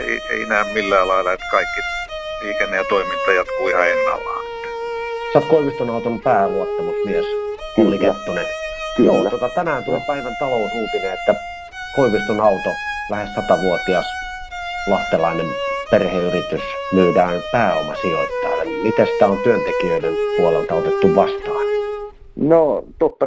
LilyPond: \new Staff \with { instrumentName = "violin" } { \time 4/4 \tempo 4 = 87 dis''2 f''4 dis''4 | cis''4 c''4 ais'2~ | ais'4 gis'2 dis''4~ | dis''2 f''2~ |
f''4 fis''4 gis''4 fis''4~ | fis''4 f''4 cis''4 dis''4 | cis''4 dis''4 cis''8 b'8 ais'4 | b'4 gis'4 g'4 gis'4 | }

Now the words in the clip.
ei, ei näe millään lailla, että kaikki liikenne ja toiminta jatkuu ihan ennallaan. Sä oot Koiviston auton pääluottamusmies, Olli Kettunen. Kyllä. Joo, tota, tänään tulee päivän talousuutinen, että Koiviston auto, lähes satavuotias lahtelainen perheyritys, myydään pääomasijoittajalle. Miten sitä on työntekijöiden puolelta otettu vastaan? No totta